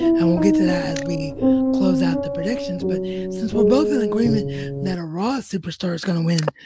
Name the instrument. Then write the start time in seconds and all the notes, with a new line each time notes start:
tuba
0.00 E4
0.35 D#4
0.65 C#4
1.41 C4
2.11 C#4
2.80 F#3
3.53 G#3
4.24 C#3